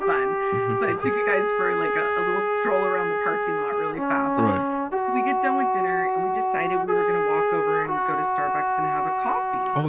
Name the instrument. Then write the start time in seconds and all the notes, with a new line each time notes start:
trombone
0.00 G4
0.99 G#4
3.96 C#4
4.91 F#4
6.87 G#4
7.87 F#4